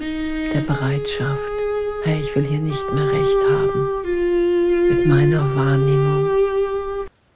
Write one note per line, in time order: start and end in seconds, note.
0.00 0.67 D#4
0.68 2.69 G#4
2.69 4.04 G4
4.04 5.38 F4
5.38 7.07 G4